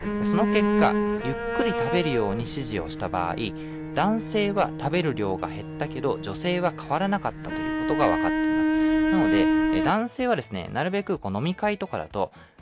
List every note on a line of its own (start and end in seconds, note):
0.03 1.20 G#3
1.20 2.39 A#3
2.39 7.48 D#3
7.48 9.88 D#4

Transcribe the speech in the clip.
その結果、ゆっくり食べるように指示をした場合、男性は食べる量が減ったけど、女性は変わらなかったということが分かっています。なので、男性はですね、なるべくこう飲み会とかだと、